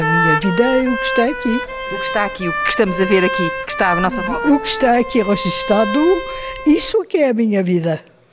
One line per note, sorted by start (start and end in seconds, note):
0.00 0.41 A4
0.41 0.83 A#4
0.84 1.26 C5
1.26 1.67 B4
1.67 2.39 C5
2.39 2.81 D5
2.86 3.67 C5
3.67 4.09 D5
4.10 4.30 C5
4.30 4.51 A#4
4.51 4.92 A4
4.92 6.91 C5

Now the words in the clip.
A minha vida é o que está aqui. O que está aqui, o que estamos a ver aqui, que está à nossa volta. O que está aqui registado, isso que é a minha vida.